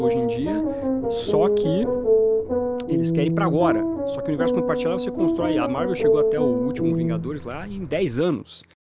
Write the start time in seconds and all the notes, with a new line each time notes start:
0.00 A#3
0.45 D#4
0.64 C#4
0.82 C4
1.02 A#3
1.27 G#3
1.63 C#4
1.84 B3
2.03 A3
2.49 B3
2.87 E3
3.59 E4
3.95 C#4
4.38 B3
5.17 E4
5.39 D#4
5.58 C#4
5.77 B3
5.99 A3
6.36 B3
6.78 E3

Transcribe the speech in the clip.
hoje em dia, só que eles querem para agora. Só que o universo compartilhado você constrói. A Marvel chegou até o último Vingadores lá em 10 anos.